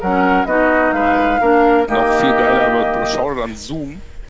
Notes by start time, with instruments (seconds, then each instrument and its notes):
0.00 bassoon F#3, clarinet C#4, oboe A#4, flute F#5
0.45 bassoon B3, clarinet D#4, oboe F#4, flute D#5
0.92 bassoon G#3, oboe B4, flute F5
1.40 bassoon A#3, clarinet D4, oboe A#4
1.85 bassoon D#3, clarinet A#3, oboe G4, flute D#5